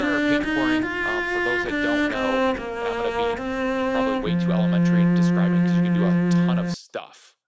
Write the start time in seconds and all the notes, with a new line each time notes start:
0.00 D4
0.44 D#4
0.82 F4
1.69 D4
2.13 C4
2.57 A#3
3.37 C4
4.24 F3